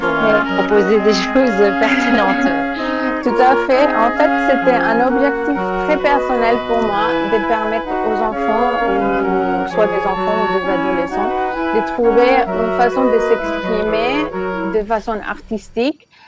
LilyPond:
<<
  \new Staff \with { instrumentName = "flute" } { \time 4/4 \tempo 4 = 130 cis''4 dis''2 f''4~ | f''2 dis''4 cis''4 | dis''4 f''4 gis''4 fis''4~ | fis''4 dis''2 gis''4~ |
gis''4 fis''4 f''2 | fis''4 gis''4 a''4 gis''4 | fis''4 gis''4 fis''4 e''4 | dis''4 e''8 dis''8 cis''2 | }
  \new Staff \with { instrumentName = "oboe" } { \time 4/4 f'4 ais'8 fis'8 gis'2~ | gis'2. ais'4 | gis'2. fis'4 | ais'4 b'2.~ |
b'2 cis''4. b'8 | ais'4 cis''2.~ | cis''8 b'4. cis''4 ais'4 | b'2. ais'4 | }
  \new Staff \with { instrumentName = "clarinet" } { \time 4/4 cis'2 c'4 cis'4~ | cis'2 dis'4 f'4 | dis'4 cis'2. | fis'2. e'4~ |
e'4 fis'4 gis'4 cis'4~ | cis'4 gis'4 fis'4 e'4 | fis'4 e'4 cis'4 fis'4~ | fis'4 e'8 fis'8 gis'4 fis'8 e'8 | }
  \new Staff \with { instrumentName = "bassoon" } { \time 4/4 ais8 gis8 fis8 dis8 gis4 cis4~ | cis4 cis'4 c'4 ais4 | c'4 cis'4 f4 ais4 | fis4 b4 b,4 e4 |
e'4 dis'4 cis'8 b8 ais8 gis8 | fis4 f4 fis4 cis'4 | dis'4 e'4 ais4 fis4 | b8 ais8 gis8 fis8 e4 fis4 | }
>>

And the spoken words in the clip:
pour proposer des choses pertinentes? Tout à fait. En fait, c'était un objet objectif très personnel pour moi de permettre aux enfants, ou soit des enfants ou des adolescents, de trouver une façon de s'exprimer de façon artistique,